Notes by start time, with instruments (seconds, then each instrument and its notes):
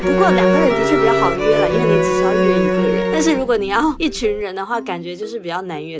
0.00 cello F#3, viola F#4, violin A#4 C#5
0.67 cello C#3, viola G4, violin E5
1.35 cello D3, viola F#4, violin B4 D5
1.70 cello E3, violin C#5
2.04 cello F#3
2.74 violin A#4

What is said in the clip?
不过两个人的确比较好约了，因为你只是要约一个人。但是如果你要一群人的话，感觉就是比较难约。